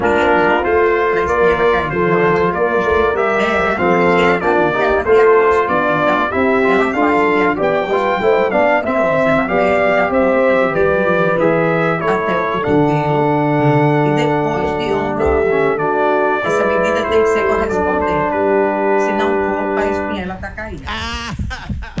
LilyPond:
<<
  \new Staff \with { instrumentName = "trumpet" } { \time 4/4 \tempo 4 = 95 ais'4 c''4 d''4 c''4 | d''4 e''4 f''4 d''4 | c''4 d''4 e''4 f''4 | g''4. f''8 e''4 f''4 |
e''4 d''4 e''4 cis''4 | fis''1 | e''4 d''2 c''4 | d''8 c''8 b'2. | }
  \new Staff \with { instrumentName = "horn" } { \time 4/4 f'2 ais'4 a'4 | ais'2 a'4 f'8 g'8 | a'4 d'4 g'4 a'4 | d''8 b'8 c''8 d''8 e''4 d''4 |
c''4 b'2 a'4~ | a'1 | g'4 fis'4 b'4 a'4~ | a'4 g'2. | }
  \new Staff \with { instrumentName = "trombone" } { \time 4/4 d'4 f'2.~ | f'4 g'4 c'4 d'8 dis'8 | f'2 e'8 f'16 g'16 f'4 | g'8 f'8 e'8 d'8 c'4 g'4~ |
g'2 gis'4 e'4 | d'1~ | d'8 cis'8 d'4 e'2 | d'1 | }
  \new Staff \with { instrumentName = "tuba" } { \time 4/4 ais4 a4 ais4 f4 | ais8 a8 g4 f4 ais4 | a4 b4 c'4 d'4 | b8 g8 a8 b8 c'4 b4 |
c'4 g8 f8 e4 a4 | d2. fis8 g8 | a2 gis4 a8 g8 | fis4 g2. | }
>>